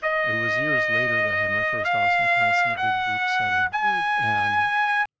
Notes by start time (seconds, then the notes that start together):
0.02 D#5
1.84 F5
2.77 F#5
3.72 G#5